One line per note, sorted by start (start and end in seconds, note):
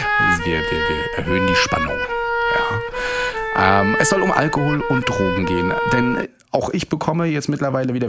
0.00 0.38 G#4
0.38 1.22 A#4
1.26 1.66 B4
1.66 1.87 C#5
1.87 2.08 B4
2.08 2.91 A#4
2.92 3.33 B4
3.33 4.56 A4
4.56 4.77 B4
4.79 5.00 A#4
5.01 5.41 B4
5.41 6.24 A#4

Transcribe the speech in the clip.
wir, wir, wir erhöhen die Spannung. Ja. Ähm, es soll um Alkohol und Drogen gehen, denn auch ich bekomme jetzt mittlerweile wieder